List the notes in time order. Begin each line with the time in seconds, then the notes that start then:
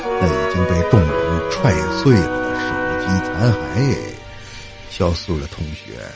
0.00 A#3 F#4 C#5 F#5
0.25 E5
0.52 B3 D#5
0.78 G#4 B4
0.93 A4
1.05 E3 G#4 C#5
1.55 F#3 F#4 A#4
1.84 E4
2.07 B2 D#4 F#4 B4